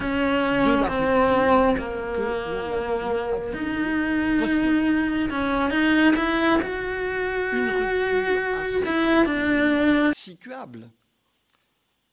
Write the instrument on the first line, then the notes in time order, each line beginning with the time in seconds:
cello
0.00 C#4
0.87 C4
1.78 A#3
3.53 D#4
5.30 C#4
5.70 D#4
6.16 E4
6.62 F#4
8.85 E4
9.25 D4